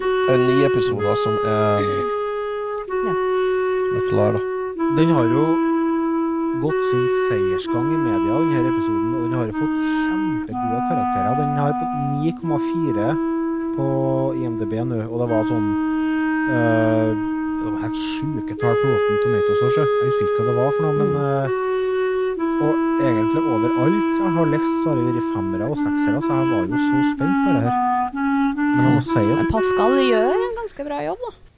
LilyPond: \new Staff \with { instrumentName = "clarinet" } { \time 4/4 \tempo 4 = 63 fis'4 gis'2 fis'4~ | fis'4 e'2 fis'4 | e'2 dis'4 b4~ | b4 e'2. |
dis'2.~ dis'8 gis'8~ | gis'2~ gis'8 fis'4 e'8~ | e'2. d'8 e'8 | d'8 cis'8 b8 cis'8 d'8 e'8 fis'4 | }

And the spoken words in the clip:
Det er ni episoder som er Ja. Som er klar, da. Den har jo gått sin seiersgang i media, denne episoden, og den har jo fått kjempegode karakterer. Den har på 9,4 på IMDb nå, og det var sånn eh, Det var helt sjuke tall på Rotten Tomatoes også. Jeg husker ikke hva det var for noe, men eh, Og egentlig overalt jeg har lest, så har det vært femmere og seksere, så jeg var jo så spent på det her. Men jeg må si at Men Pascal gjør en ganske bra jobb, da.